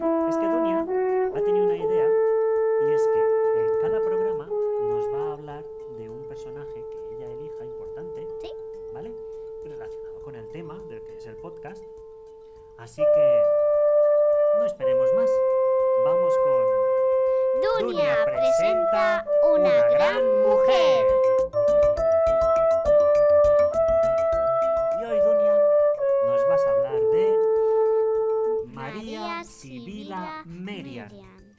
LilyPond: \new Staff \with { instrumentName = "horn" } { \time 4/4 \tempo 4 = 67 e'4 fis'8 gis'8 a'2~ | a'4 gis'4 a'2~ | a'1~ | a'2~ a'8 d''4.~ |
d''8 c''2.~ c''8 | d''8 e''4 d''4 c''4. | d''8 e''4 d''4 e''4. | d''4 cis''4 a'2 | }